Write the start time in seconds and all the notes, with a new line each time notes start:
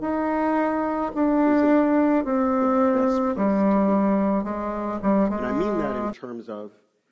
0.00 D#4
1.14 D4
2.24 C4
3.36 G3
4.43 G#3
5.02 G3
5.29 G#3